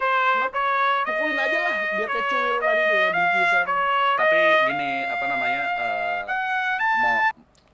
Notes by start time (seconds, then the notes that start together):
0.00 C5
0.53 C#5
1.05 D#5
2.07 C#5
2.61 D#5
3.13 F5
3.66 C#5
4.18 D#5
4.69 F5
6.27 F#5
6.79 A5